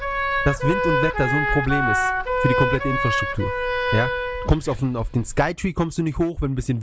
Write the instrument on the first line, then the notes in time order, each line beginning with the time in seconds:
oboe
0.00 C#5
0.60 B4
1.14 G#4
1.68 F#4
2.25 B4
2.79 C#5
3.38 B4